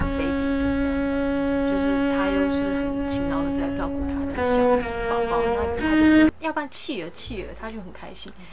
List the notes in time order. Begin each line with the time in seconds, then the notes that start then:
0.00 C#4
4.36 B3
4.81 A#3
5.80 D#4